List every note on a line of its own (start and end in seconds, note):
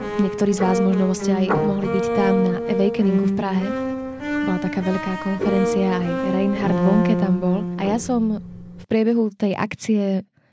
0.00 0.60 G#3
0.63 0.92 A#3
0.92 1.20 G#3
1.20 1.50 G3
1.53 1.82 D#3
1.82 3.01 A#3
3.01 3.59 G3
3.59 4.19 C4
4.20 4.80 D4
4.81 5.41 D#4
5.43 6.03 A#3
6.03 6.63 C4
6.65 7.85 F3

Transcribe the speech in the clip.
niektorí z vás možno ste aj mohli byť tam na Awakeningu v Prahe, bola taká veľká konferencia, aj Reinhard Bonke tam bol. A ja som v priebehu tej akcie